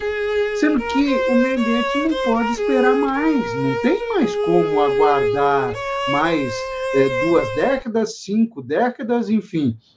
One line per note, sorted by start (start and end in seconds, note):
0.00 0.77 G#4
0.78 1.04 A#4
1.06 1.56 C5
1.56 2.08 C#5
2.10 2.34 C5
2.34 2.57 A#4
2.57 3.09 G#4
3.14 4.17 A#4
4.17 5.73 G#4
5.74 6.23 C#5
6.23 7.80 C5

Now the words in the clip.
sendo que o meio ambiente não pode esperar mais, não tem mais como aguardar mais é, duas décadas, cinco décadas, enfim.